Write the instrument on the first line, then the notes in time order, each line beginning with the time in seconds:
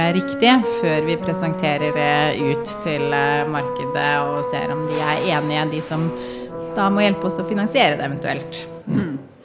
bassoon
0.01 C#4
0.60 A#3
1.18 F#3
1.75 B3
2.37 A#3
2.65 G#3
2.95 A#3
3.52 B3
5.89 B2
6.47 E3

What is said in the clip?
er riktige, før vi presenterer det ut til eh, markedet og ser om de er enige, de som da må hjelpe oss å finansiere det eventuelt. Mm.